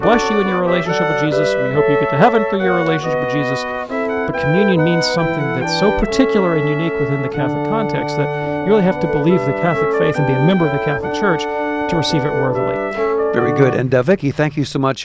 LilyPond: <<
  \new Staff \with { instrumentName = "trumpet" } { \time 4/4 \tempo 4 = 139 d''4. e''8 fis''4 e''4~ | e''2 fis''4 dis''4~ | dis''4 e''8 fis''8 g''4 fis''4 | g''8 fis''8 g''4 e''2~ |
e''4 fis''2.~ | fis''4. e''4. d''8 g''8~ | g''4. fis''2~ fis''8~ | fis''4 e''4. d''4. | }
  \new Staff \with { instrumentName = "horn" } { \time 4/4 a'4 b'8 cis''8 d''2 | cis''2. b'4~ | b'4 a'4 b'2~ | b'8 a'8 b'4 a'2~ |
a'1~ | a'8 b'2 a'4 g'8~ | g'8 a'2.~ a'8 | b'2 a'2 | }
  \new Staff \with { instrumentName = "trombone" } { \time 4/4 fis'4. g'8 a'4 b'4 | a'2 fis'2~ | fis'4 e'2 dis'4 | e'4 d'4 cis'2~ |
cis'4 d'2.~ | d'2~ d'8 cis'4 d'8~ | d'8 e'4 d'2~ d'8~ | d'2 cis'4 fis'4 | }
  \new Staff \with { instrumentName = "tuba" } { \time 4/4 d'8 cis'8 b4 fis4 g4 | a2 ais4 b4~ | b4 c'4 b8 a8 b4 | e4. g8 a2~ |
a4 d2~ d8 d'8 | cis'8 b8 a8 g4 a4 b8~ | b8 cis'4 d'2 cis'8 | b8 a8 g4 a4 d4 | }
>>